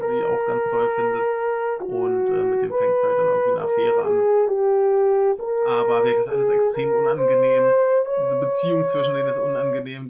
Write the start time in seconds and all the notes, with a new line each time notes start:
0.00 A#4
1.80 F#4
2.69 B4
3.60 A#4
4.04 G#4
4.47 G4
5.39 A#4
6.28 G#4
6.73 A#4
7.17 C5
8.05 C#5